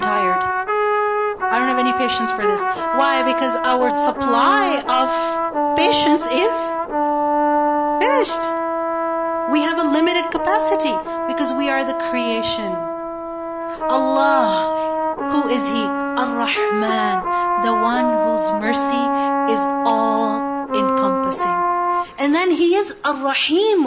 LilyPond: \new Staff \with { instrumentName = "trombone" } { \time 4/4 \tempo 4 = 87 fis'4 gis'4 fis'4. gis'16 fis'16 | e'4. d'8 cis'4 e'4 | d'4 e'4 d'2 | e'2. dis'4 |
e'1 | dis'2 cis'2 | gis'8 fis'8 f'4 dis'4 cis'4~ | cis'2 c'4 f'4 | }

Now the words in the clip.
tired. I don't have any patience for this. Why? Because our supply of patience is finished. We have a limited capacity because we are the creation. Allah, who is He? Ar-Rahman, the one whose mercy is all encompassing. And then He is Ar-Rahim